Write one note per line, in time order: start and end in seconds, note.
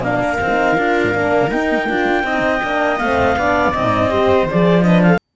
0.00 0.37 A#3
0.00 0.39 D4
0.00 2.25 A#4
0.00 1.50 F5
0.40 0.77 C4
0.40 0.77 D#4
0.77 1.14 D4
0.77 1.14 F4
1.14 1.51 A#3
1.14 1.49 D4
1.49 1.86 D#4
1.49 1.88 D#4
1.49 2.98 G5
1.88 2.23 D4
1.88 2.24 F4
2.23 2.60 C4
2.23 2.61 D#4
2.23 3.36 D#5
2.62 3.00 A#3
2.62 3.00 D4
2.98 3.36 A3
2.98 3.37 C4
2.98 3.72 F5
3.36 3.73 B3
3.36 3.74 D4
3.36 4.11 D5
3.72 4.48 C4
3.72 4.09 D#4
3.72 4.46 D#5
4.09 4.46 G4
4.09 4.85 C5
4.50 5.18 F3
4.50 4.82 G#4
4.50 4.82 D5
4.82 5.18 D4
4.82 5.04 B4
4.82 5.01 D#5
5.02 5.18 A4
5.02 5.18 F5